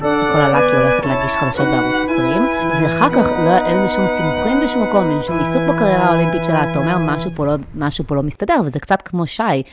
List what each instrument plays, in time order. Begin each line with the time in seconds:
0.00 tuba D4, trombone A4, flute D5, violin F#5
0.28 tuba C#4
0.50 tuba B3, trombone B4, violin G#5
1.02 tuba C#4, trombone E4, flute C#5, violin A5
1.55 tuba D#4, trombone F#4, flute B4, violin F#5
2.07 tuba E4, trombone E4, violin G#5
2.59 tuba E3
3.10 tuba B3, trombone D#4, violin F#5
5.26 tuba E3, trombone E4, violin G#5